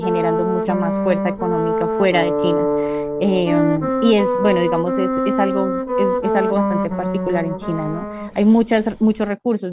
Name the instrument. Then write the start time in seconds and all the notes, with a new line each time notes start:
bassoon
0.00 A3
0.66 G3
1.38 A3
2.08 D3
3.44 D4
3.80 C4
4.16 B3
4.84 C4
5.86 B3
6.21 A3
6.52 G3
6.89 F#3
7.60 G#3